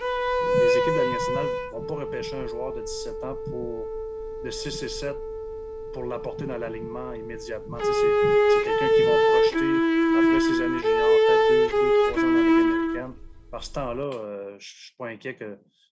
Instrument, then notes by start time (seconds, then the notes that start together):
violin
0.00 B4
1.72 A4
7.79 G#4
8.65 A4
9.53 E4
10.82 A4
11.70 G#4
12.15 E4